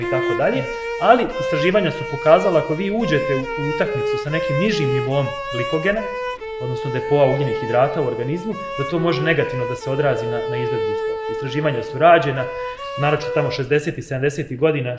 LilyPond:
\new Staff \with { instrumentName = "violin" } { \time 4/4 \tempo 4 = 141 f'4 ais'2 c''4 | ais'2. c''4 | ais'4 gis'4 c''4 gis'4 | cis''2 b'4 a'4~ |
a'1 | cis''4 fis'4 b'4 a'4~ | a'1~ | a'4 b'4 cis''4 b'4 | }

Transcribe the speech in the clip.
i tako dalje, ali istraživanja su pokazala ako vi uđete u, u utakmicu sa nekim nižim nivom glikogena, odnosno depoa ugljenih hidrata u organizmu, da to može negativno da se odrazi na, na izvedbu u sportu. Istraživanja su rađena, naroče tamo 60. i 70. godina